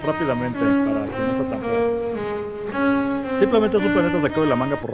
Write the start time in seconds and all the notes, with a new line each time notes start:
0.00 D#4
0.54 C#4
1.12 C4
1.61 A#3
2.15 G#3
2.72 C#4
3.23 C4
3.77 D4
4.30 D#4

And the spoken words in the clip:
Rápidamente, para que no sea tan feo. Simplemente es un planeta sacado de la manga por